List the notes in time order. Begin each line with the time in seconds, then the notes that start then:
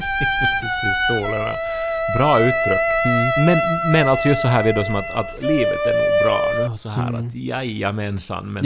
0.00 G5
0.62 F#5
1.22 E5
5.42 D5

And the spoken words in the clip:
Pistolerna. Bra uttryck. Mm. Men, men alltså just så här vid då som att, att livet är nog bra nu och så här att jajamensan, men, Mm.